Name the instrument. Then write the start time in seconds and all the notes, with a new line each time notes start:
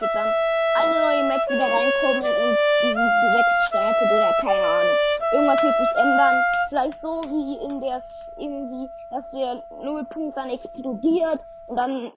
clarinet
0.00 E5
1.47 C#5
2.22 D5
2.95 F5
3.70 E5
4.45 D5
5.19 E5
5.93 F5
6.67 E5